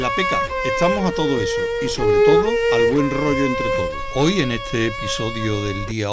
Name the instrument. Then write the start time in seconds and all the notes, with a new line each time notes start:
viola
0.00 C#5
0.49 C5
0.98 A#4
1.98 G#4
2.45 A#4
2.96 C5
3.91 C#5